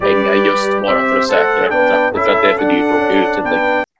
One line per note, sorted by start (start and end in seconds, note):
0.00 0.84 G3
0.00 1.29 G4
0.00 0.85 B4
0.00 0.84 D5
0.85 1.30 C4
0.85 1.70 C5
0.85 1.29 E5
1.29 1.71 A3
1.29 1.69 A4
1.29 1.70 F#5
1.69 2.14 B3
1.69 2.12 D4
1.69 2.12 B4
1.69 2.12 G5
2.12 2.58 C#4
2.12 2.56 E4
2.12 3.40 A4
2.12 2.57 E5
2.57 3.84 D4
2.57 2.97 D4
2.57 3.43 F#5
2.97 3.40 C#4
3.42 3.84 B3
3.42 3.84 B4
3.42 3.84 G5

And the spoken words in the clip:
pengar just bara för att säkra kontraktet för att det är för dyrt att åka ut helt enkelt.